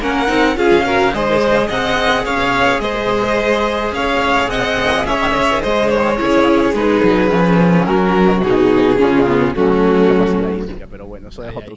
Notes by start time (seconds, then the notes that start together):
0.00 A#3 C#4 A#4 F#5
0.27 C4 D#4
0.55 C#4 F4 G#4 F5
0.85 F#4 A#4
1.13 G#3 G#4 C5 D#5
1.67 C4 D#5 F#5
2.25 C#4 C#5 F5
2.79 G#3 C5 D#5
3.91 C#4 C#5 F5
4.47 C4 D#5 F#5
5.04 C#4 C#5 E5
5.61 G#3 C5 D#5
5.89 C#5
6.17 C#4 E4 G#4
6.73 G#3 D#4 B4
7.03 F#3
7.29 F3 C#4
7.84 F#3 F#4 A#4
8.42 B2 D#4 G#4
8.97 C#3 C#4 F4
9.27 B3
9.54 F#3 A3 C#4 F#4